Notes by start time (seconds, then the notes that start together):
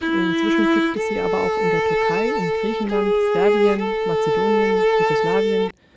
0.01 E4
0.96 A4
2.89 G#4
3.78 A4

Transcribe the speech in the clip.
Inzwischen gibt es sie aber auch in der Türkei, in Griechenland, Serbien, Mazedonien, Jugoslawien